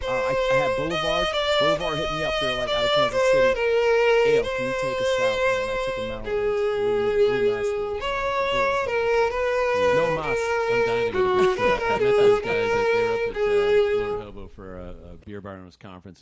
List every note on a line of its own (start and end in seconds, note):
0.01 0.90 C5
0.90 1.33 D#5
1.33 1.77 D5
1.80 2.66 D#5
2.66 3.11 D5
3.11 3.55 C5
3.55 4.42 A#4
4.42 6.20 C5
6.24 8.00 G#4
8.00 8.86 C#5
8.86 9.30 A#4
9.30 10.19 B4
10.22 11.11 A#4
11.13 11.56 F#4
11.56 11.78 B4
11.78 11.99 A#4
11.99 12.42 G#4
12.42 13.31 A#4
13.34 14.22 G#4